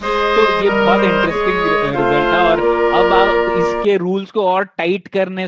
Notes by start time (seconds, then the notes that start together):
0.00 G#3 G#4 C5 D#5
0.64 G3 A#4
0.97 C5
1.29 G#3 G#4 C#5
1.92 A3 F4 C5 F5
2.54 A#3 A#4 D5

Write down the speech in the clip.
तो ये बहुत इंटरेस्टिंग रिज़ल्ट था और अब आप इसके रूल्स को और टाइट करने